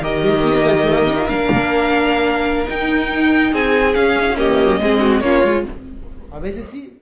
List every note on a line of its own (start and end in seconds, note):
0.00 1.28 D#3
0.00 1.28 G4
0.00 3.51 A#4
0.00 1.28 D#5
1.28 2.67 A#3
1.28 2.65 D4
1.28 2.66 F5
2.65 3.92 D#4
2.65 3.52 D#4
2.65 3.54 G5
3.51 3.95 C4
3.51 4.36 G#4
3.51 3.94 G#5
3.94 4.37 C#4
3.94 4.80 C#4
3.94 4.36 F5
4.37 4.79 A#3
4.37 4.80 G4
4.37 5.20 D#5
4.80 5.21 G#3
4.80 5.23 C4
4.80 5.00 G#4
5.00 5.22 F#4
5.20 5.42 A#3
5.20 5.44 C#4
5.20 5.66 F4
5.20 5.63 C#5
5.43 5.65 G#3
5.43 5.67 F4